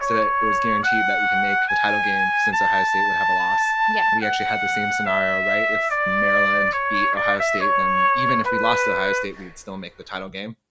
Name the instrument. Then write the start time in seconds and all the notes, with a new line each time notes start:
trumpet
0.00 C#5
0.83 F#5
1.67 G#5
2.52 A5
4.21 F#5
5.06 E5
5.90 D5
6.72 C#5
7.16 D5
7.39 E5
7.60 C#5
8.44 B4